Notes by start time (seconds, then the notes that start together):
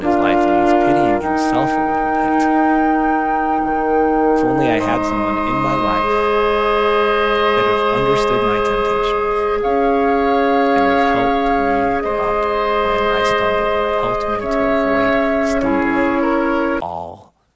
0.00 D4 F4 A#4 F5
1.19 D#4 G5
3.63 D#3
4.79 G#3 C5 D#5
6.03 G#4
9.62 C#4 C#5 F5
12.01 G#3 C5 D#5
14.39 C#4 C#5 E5
15.60 E4 G#4 C#5
16.21 A#4